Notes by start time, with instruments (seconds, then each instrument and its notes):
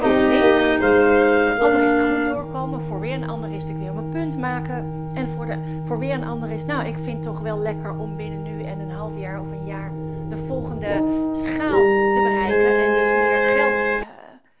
0.00 tuba C4, clarinet D#4 D#5, violin G4
0.40 tuba A#3
0.79 tuba G#3, violin C5, clarinet F5
1.57 tuba A#3, clarinet D4, violin A#4
2.34 tuba D#3, clarinet D#4 G5
10.90 tuba D#4
11.71 tuba G3, clarinet A#5
12.46 tuba G#3, violin C5, clarinet G#5